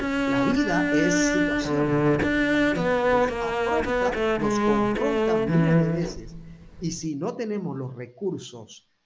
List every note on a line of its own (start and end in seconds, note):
0.00 0.55 C#4
0.55 1.64 D4
1.64 2.19 D3
2.22 2.75 D4
2.75 3.28 B3
3.28 3.83 A#3
3.84 4.12 B3
4.14 4.40 A3
4.40 4.95 G#3
4.97 5.47 A3
5.47 6.02 E3